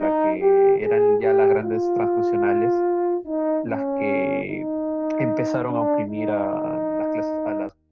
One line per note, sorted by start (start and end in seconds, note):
0.00 0.39 D#4
0.40 0.80 G4
0.82 1.21 G#4
1.21 1.61 G4
1.63 3.24 F4
3.24 3.64 D#4
3.64 4.45 C#4
4.47 5.67 D#4
5.67 6.07 D4
6.07 7.69 D#4